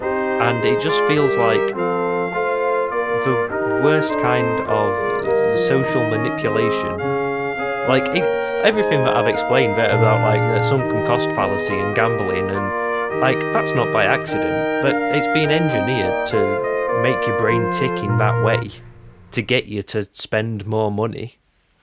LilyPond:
<<
  \new Staff \with { instrumentName = "trumpet" } { \time 4/4 \tempo 4 = 103 c''4. d''8 e''4 f''4~ | f''4 d''4 ais'4 c''4 | d''4 dis''2. | f''2 g''4 gis''4 |
f''2~ f''8 dis''4.~ | dis''4. d''4 dis''4.~ | dis''8 g''4 f''4 g''4. | f''8 dis''8 d''4 c''4 ais'4 | }
  \new Staff \with { instrumentName = "horn" } { \time 4/4 g'4 gis'4 ais'4 a'4 | c''4 ais'4 g'4 a'4 | ais'2. gis'4~ | gis'4 cis''2 c''4 |
ais'4. gis'4 g'4 gis'8~ | gis'8 ais'2.~ ais'8~ | ais'8 dis''4 f''4 dis''4 d''8 | c''4. ais'4 a'8 ais'4 | }
  \new Staff \with { instrumentName = "trombone" } { \time 4/4 dis'4. f'8 g'4 c'4 | f'2 dis'2 | f'4 ais4 dis'8 cis'8 c'4 | cis'4 gis'4 ais'4 dis'4~ |
dis'4 d'4. dis'4. | f'8 g'4 f'4 g'4.~ | g'8 ais'2~ ais'8 dis'4 | f'1 | }
  \new Staff \with { instrumentName = "tuba" } { \time 4/4 c'4 gis4 g4 f4 | a4 ais4 dis'4 d'8 c'8 | ais8 gis8 g8 f8 dis4 gis4 | cis4 cis'8 c'8 ais4 gis4 |
ais4 ais,4. dis4 b8~ | b8 ais2 dis4.~ | dis8 dis'4 d'4 dis'8 c'8 ais8 | a4 ais4 f4 ais,4 | }
>>